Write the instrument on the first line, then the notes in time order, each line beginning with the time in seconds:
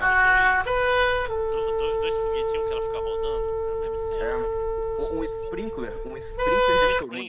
oboe
0.00 F#4
0.65 B4
1.29 A4
6.37 B4